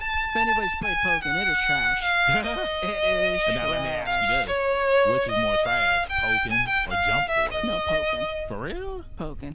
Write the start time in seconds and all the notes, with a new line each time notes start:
0.00 A5
0.82 G#5
1.21 F#5
2.01 F5
2.43 D#5
4.05 F5
4.47 C#5
5.29 D#5
5.65 F5
6.08 G5
6.49 G#5
6.66 G5
6.90 F5
7.28 E5
7.51 D#5